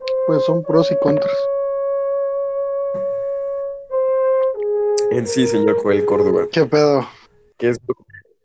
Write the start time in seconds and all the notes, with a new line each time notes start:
0.00 C5
0.63 C#5
3.90 C5
4.54 G#4
5.25 A#4
5.85 G#4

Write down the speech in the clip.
Pues son pros y contras. En sí, señor Joel Córdoba. ¿Qué pedo? ¿Qué es, lo,